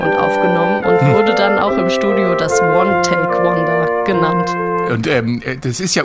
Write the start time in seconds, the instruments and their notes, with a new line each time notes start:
0.00 tuba G3, trombone D4, horn B4, trumpet G5
0.82 tuba A3, trombone A4, horn C5, trumpet F5
1.25 tuba B3, horn D5
1.65 tuba C4, trombone G4, horn C5, trumpet E5
2.06 tuba A#3
2.47 tuba A3, trombone F4, trumpet F5
2.89 tuba F3
3.27 tuba A#3, trumpet D5
3.70 horn A#4
4.12 tuba F3, trumpet C5
4.55 horn A4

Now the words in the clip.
und aufgenommen und hm. wurde dann auch im Studio das One Take Wonder genannt. Und ähm, das ist ja